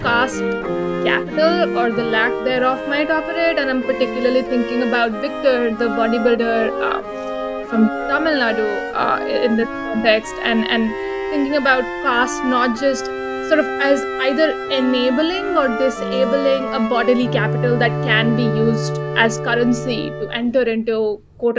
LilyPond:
<<
  \new Staff \with { instrumentName = "clarinet" } { \time 4/4 \tempo 4 = 94 c''8 ais'8 gis'4 ais'2 | c''2. cis''4 | dis''4 f''4 dis''8 cis''8 dis''4 | f''4 fis''4 gis''2 |
ais''2 a''2 | g''2. a''4 | f''4 e''4. d''4.~ | d''1 | }
  \new Staff \with { instrumentName = "viola" } { \time 4/4 dis'4 f'4 dis'8 f'8 g'4 | gis'2 c''4 ais'4 | gis'2 g'4 gis'4~ | gis'4 ais'4 gis'4 cis''4~ |
cis''4 c''2 d''4 | e''1~ | e''8 d''4. cis''4 a'4~ | a'1 | }
  \new Staff \with { instrumentName = "horn" } { \time 4/4 gis8 ais8 c'4 ais4 dis'4~ | dis'2 f'2 | dis'4 cis'8 c'8 cis'4 c'4 | cis'2 dis'4 e'4 |
fis'4 g'4 f'2 | g'2.~ g'8 e'8 | f'8 a'8 ais'4 a'8 g'8 fis'4~ | fis'1 | }
  \new Staff \with { instrumentName = "double bass" } { \time 4/4 gis8 g8 f4 g4 dis4 | gis2 a4 ais4 | c'4 cis'4 ais4 gis4 | cis'8 b16 c'16 ais4 c'4 cis'4 |
dis'4 e'4 f'4 d'4 | c'2. cis'4 | d'4 g4 a4 d4~ | d1 | }
>>